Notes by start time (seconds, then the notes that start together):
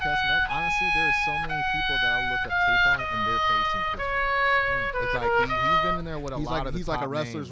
0.00 F#5
0.48 G#5
1.48 F#5
2.49 F5
2.98 D#5
3.98 C#5
4.93 B4
5.21 A#4
5.49 D#5